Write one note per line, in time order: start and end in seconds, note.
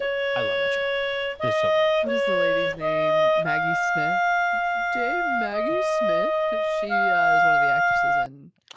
0.00 1.36 C#5
1.39 2.06 D#5
2.06 2.75 C#5
2.80 3.44 D#5
3.44 5.50 F5
5.51 6.88 D#5
6.88 8.26 F5